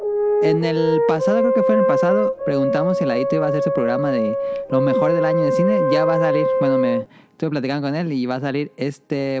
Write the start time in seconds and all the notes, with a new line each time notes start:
0.00 G#4
0.60 A#4
1.18 C5
2.37 C#5
4.69 C5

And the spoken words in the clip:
en el pasado, creo que fue en el pasado, preguntamos si Heladito iba a hacer su programa de lo mejor del año de cine. Ya va a salir, bueno, me estuve platicando con él y va a salir este,